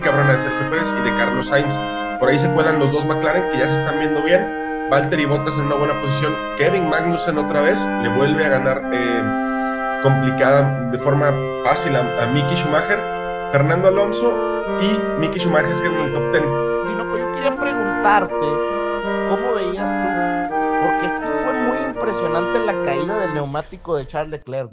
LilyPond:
<<
  \new Staff \with { instrumentName = "flute" } { \time 4/4 \tempo 4 = 82 dis''2 f''2 | g''2. dis''4~ | dis''4 f''4 g''2 | e''1 |
f''2. d''4 | dis''4 c''4 d''4 c''4 | ais'4 d''4 dis''4 f''4 | g''4 dis''4 d''4 c''4 | }
  \new Staff \with { instrumentName = "oboe" } { \time 4/4 g'8 gis'8 ais'4 c''4 ais'4~ | ais'2. c''4~ | c''2 b'2 | g'2. c''4~ |
c''2. ais'4~ | ais'4 c''4. ais'4 a'8 | f'4 ais'2 gis'4 | g'4 a'4 ais'4. a'8 | }
  \new Staff \with { instrumentName = "clarinet" } { \time 4/4 dis'2. d'4 | dis'1~ | dis'4 gis'4 d'2 | c'2. g'4 |
a'2. f'4 | g'4 f'2~ f'8. c'16 | d'4 f'4 g'4 d'4 | dis'2 f'4.~ f'16 dis'16 | }
  \new Staff \with { instrumentName = "bassoon" } { \time 4/4 c'4 g4 gis4 ais4 | dis2. gis4~ | gis2 g2 | c'1 |
f2. ais8 a8 | g4 a4 ais4 f4 | ais,4 ais8 gis8 g8 gis8 g8 f8 | dis4 d8 c8 ais,4 f4 | }
>>